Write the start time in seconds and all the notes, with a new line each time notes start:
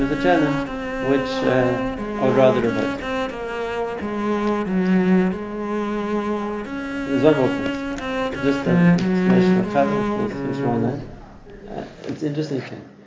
0.00 C#4
0.67 C4
1.97 G#3
2.64 C#4
3.01 C4
3.30 A#3
4.01 G#3
4.65 F#3
5.31 G#3
6.65 C#4
7.98 C4
8.35 C#4
8.65 F3
8.99 F#3
9.63 G#3
10.32 C#3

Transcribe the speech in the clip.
with a challenge which uh, I would rather avoid. There's one more point. Just an explanation of Chava, which will finish one line. Uh, it's interesting thing.